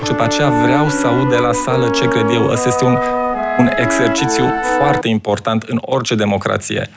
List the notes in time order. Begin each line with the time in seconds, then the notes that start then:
0.00 D4 F#4 A4
0.84 C#4 B4
1.24 B3
1.68 A#3 C#4 C#5
2.52 B3 D#5
3.32 G#3 G#4 E5
3.76 C#4 E4
4.17 A3 A4 F#5
4.61 B3 D#4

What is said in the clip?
și după aceea vreau să aud de la sală ce cred eu. Ăsta este un un exercițiu foarte important în orice democrație.